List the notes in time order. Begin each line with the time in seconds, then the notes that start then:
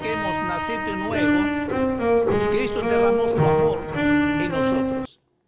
0.00 D#4
1.13 D4
1.71 C4
1.99 A#3
2.30 G#3
2.81 A#3
3.38 D#3
3.95 D4
4.50 C4